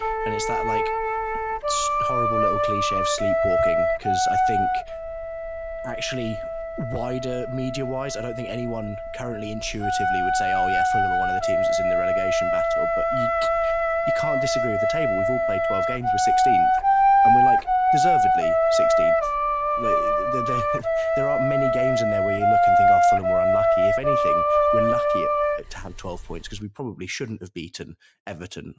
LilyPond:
\new Staff \with { instrumentName = "flute" } { \time 4/4 \tempo 4 = 75 a'2 d''2 | e''4 fis''4 e''2~ | e''1~ | e''16 fis''2 e''4.~ e''16~ |
e''1 | fis''4 g''4 fis''4 e''4 | d''2 e''2 | f''4 e''4 d''2 | }